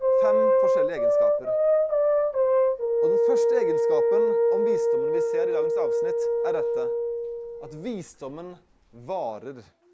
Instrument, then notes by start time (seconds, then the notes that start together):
horn
0.00 C5
0.95 D5
1.44 D#5
1.89 D5
2.33 C5
2.79 A#4